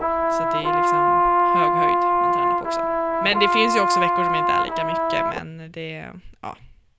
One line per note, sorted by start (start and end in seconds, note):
0.00 0.64 E4
0.64 2.64 F4
2.64 3.31 E4
3.33 4.67 F4
4.67 5.35 E4